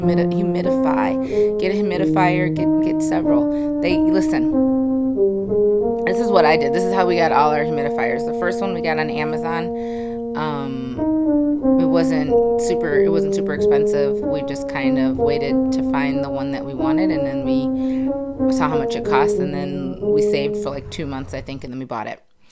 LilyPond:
\new Staff \with { instrumentName = "tuba" } { \time 4/4 \tempo 4 = 93 f4 c'4 gis4 dis4 | dis'4 d'4 dis'4 c'4 | g8 gis8 ais2.~ | ais1~ |
ais4 dis'8 d'8 c'4 ais4 | g4 gis4 cis'4 c'8 ais8 | c'4 cis'4 dis'8 cis'8 c'4 | cis'8 c'8 ais8 gis8 fis4 gis4 | }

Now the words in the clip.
humidi- humidify, get a humidifier, get get several. They listen. This is what I did. This is how we got all our humidifiers. The first one we got on Amazon. Um, it wasn't super. It wasn't super expensive. We just kind of waited to find the one that we wanted, and then we saw how much it cost, and then we saved for like two months, I think, and then we bought it